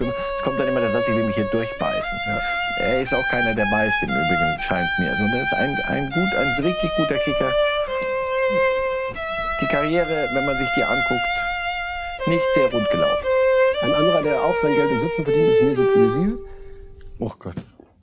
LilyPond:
\new Staff \with { instrumentName = "violin" } { \time 4/4 \tempo 4 = 118 cis''2.~ cis''8 dis''8 | f''2 g''4 gis''4 | f''4 g''2. | f''4 dis''4 d''4. c''8~ |
c''2 e''4. f''8~ | f''1 | c''4 d''4 c''4 d''4 | ais'2 a'4 g'4 | }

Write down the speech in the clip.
Und es kommt dann immer der Satz, ich will mich hier durchbeißen. Ja. Er ist auch keiner, der beißt im Übrigen, scheint mir. Sondern er ist ein, ein gut, ein richtig guter Kicker. Die Karriere, wenn man sich die anguckt, nicht sehr rund gelaufen. Ein anderer, der auch sein Geld im Sitzen verdient, ist Mesut Özil. Oh Gott.